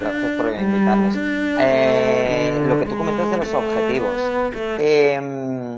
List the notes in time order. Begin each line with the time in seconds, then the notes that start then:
0.00 D4
0.57 G3
1.13 D4
1.68 A3
2.28 D3
2.85 G#3
3.44 A3
3.95 B3
4.54 A3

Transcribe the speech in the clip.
Gracias por invitarnos. Eh, lo que tú comentas de los objetivos. Eh,